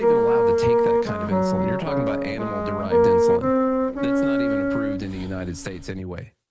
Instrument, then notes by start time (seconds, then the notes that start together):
bassoon
0.00 A#3
1.04 G#3
1.29 F#3
1.84 C#3
2.37 G#3
2.89 A#3
3.40 C4
3.94 C#4